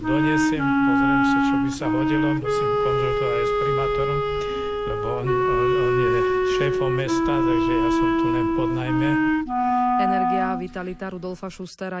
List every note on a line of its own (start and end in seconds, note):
0.00 0.55 D#4
0.55 1.75 C#4
1.79 2.39 D#4
2.41 5.23 G#4
5.23 7.03 F#4
7.04 8.83 E4
8.83 9.43 D#4
9.44 10.64 B3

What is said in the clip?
donesiem, pozriem sa, čo by sa hodilo, musím konzultovať aj s primátorom, lebo on, on, on je šéfom mesta, takže ja som tu len pod najmä. Energia a vitalita Rudolfa Schustera